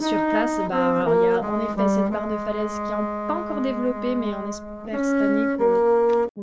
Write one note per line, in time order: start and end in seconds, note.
0.00 0.70 D#4
0.71 1.05 C4
1.05 1.40 A#3
1.41 1.75 G#3
1.75 2.10 G3
2.10 4.89 G#3
4.91 5.58 C#4
5.58 6.28 A#3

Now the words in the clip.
sur place, bah, il y a en effet cette barre de falaise qui n'est pas encore développée, mais on espère cette année que on